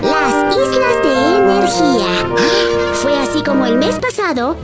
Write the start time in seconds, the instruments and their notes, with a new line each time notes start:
0.00 bassoon D#4, clarinet G4, oboe A#4, flute G5
0.29 bassoon D4
0.56 bassoon C4, oboe C5, flute D#5
0.84 bassoon A#3
1.13 bassoon A3, clarinet C4, flute F5
1.42 bassoon G3
1.70 bassoon F3, clarinet F4, oboe A#4
1.99 oboe A4, flute D#5
2.29 bassoon A#3, oboe A#4, flute D5
2.87 bassoon G#3
3.42 bassoon G3, clarinet D#4, flute D#5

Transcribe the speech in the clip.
las Islas de Energía. Fue así como el mes pasado,